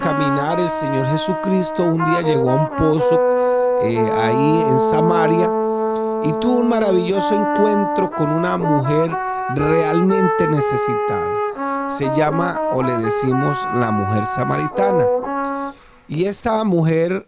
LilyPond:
\new Staff \with { instrumentName = "trombone" } { \time 4/4 \tempo 4 = 122 cis'4 dis'2. | f'8 ais8 dis'8 cis'8 b2 | a1~ | a2~ a8 d'4.~ |
d'8 e'4 d'8 e'8 fis'4 gis'8~ | gis'8 a'4 gis'2 cis'8~ | cis'8 dis'8 cis'8 dis'8 e'8 gis'8 fis'4~ | fis'2 b4 cis'4 | }